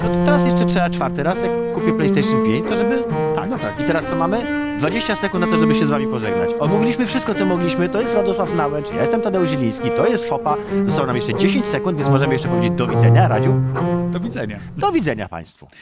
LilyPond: \new Staff \with { instrumentName = "double bass" } { \time 4/4 \tempo 4 = 135 f2. ais4 | a8 g8 a4 ais4 dis4 | dis'8 d'8 c'4 d'4 dis'4 | a2 ais4 dis4 |
dis'8 d'8 c'4 ais4 gis4 | ais4 c'4 ais4. gis8 | g8 dis8 gis8 g8 gis4 cis8 dis8 | f4 ais,4 c4 f4 | }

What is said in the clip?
No to teraz jeszcze trzeba czwarty raz, jak kupię PlayStation 5, to żeby. Tak. No tak. I teraz co mamy? 20 sekund na to, żeby się z wami pożegnać. Omówiliśmy wszystko, co mogliśmy. To jest Radosław Nałęcz, ja jestem Tadeusz Zieliński, to jest FOPA. Zostało nam jeszcze 10 sekund, więc możemy jeszcze powiedzieć do widzenia. Radziu? Do widzenia. Do widzenia Państwu.